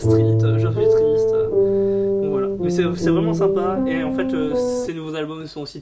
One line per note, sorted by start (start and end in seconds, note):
0.02 0.75 A2
0.75 1.50 A3
1.50 2.58 G3
2.58 2.96 F3
3.00 3.38 E3
3.38 3.74 G3
3.74 4.49 C4
4.50 4.88 B3